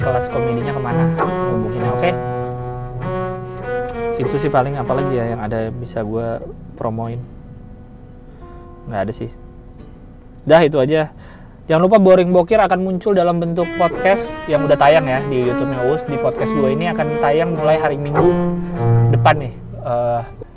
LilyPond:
\new Staff \with { instrumentName = "double bass" } { \time 4/4 \tempo 4 = 99 b8 ais8 gis8 e8 fis4 b,4~ | b,4 fis4 b8 ais8 gis4 | fis4 b2.~ | b1~ |
b1~ | b2~ b8 e'8 b16 ais16 dis'8 | cis'8 c'8 gis8 cis'8 b8 ais8 a4 | ais4 dis4 f4 ais,4 | }